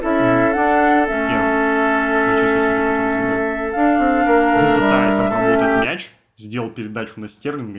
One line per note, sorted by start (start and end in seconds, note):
0.00 0.55 C#4
0.00 0.53 E4
0.00 4.25 A4
0.00 0.52 E5
0.52 1.07 D4
0.52 1.08 D4
0.52 1.06 F#5
1.07 3.74 A3
1.07 3.72 C#4
1.07 3.71 E5
3.71 3.98 D4
3.71 5.34 D4
3.71 4.78 F5
3.98 4.25 C4
4.25 4.52 A#3
4.25 5.30 A#4
4.52 4.79 A3
4.79 5.32 G3
4.79 5.85 E5
5.30 5.85 A3
5.30 5.85 C#4
5.30 5.56 A4
5.60 5.85 G4